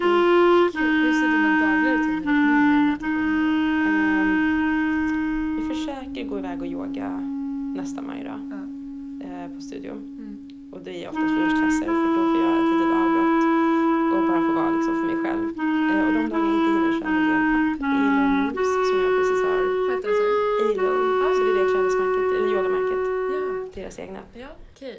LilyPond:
\new Staff \with { instrumentName = "clarinet" } { \time 4/4 \tempo 4 = 81 f'4 dis'2 d'4 | dis'1 | cis'1~ | cis'2. dis'4 |
e'1~ | e'4 dis'4 e'4 dis'4 | cis'4 fis'2 gis'4 | fis'1 | }